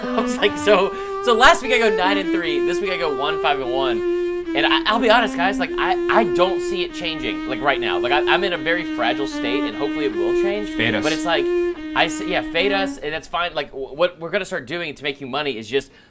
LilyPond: \new Staff \with { instrumentName = "viola" } { \time 4/4 \tempo 4 = 148 b4 d'4 g'2 | a'4 d'8 e'8 f'4 g'4~ | g'4 f'2 e'4 | c'2 f'2~ |
f'4 dis'2 f'4~ | f'4 dis'2 d'4 | dis'4 f'4 dis'2 | f'4 dis'2 cis'4 | }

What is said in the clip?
I was like, so so last week I go nine and three. This week I go one five and one. And I, I'll be honest, guys. Like I, I don't see it changing. Like right now, like I, I'm in a very fragile state, and hopefully it will change. Fade us. But it's like I say, yeah, fade us, and that's fine. Like wh- what we're gonna start doing to make you money is just